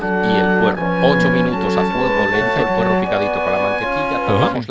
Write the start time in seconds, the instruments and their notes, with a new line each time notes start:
0.00 cello F#3, trombone D4, horn A4, oboe F#5
0.75 cello F3, trombone C#4, horn B4, oboe G#5
1.51 cello F#3, horn A4, oboe A5
1.92 cello G#3, horn B4
2.28 cello A3, trombone F#4, horn C#5
2.68 cello F#3
3.03 cello B3, horn D5, oboe G#5
3.81 cello C#4, trombone F4, horn C#5
4.15 horn B4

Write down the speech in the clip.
Y el puerro, ocho bien. minutos a fuego lento, el puerro picadito con la mantequilla, tapamos Sí.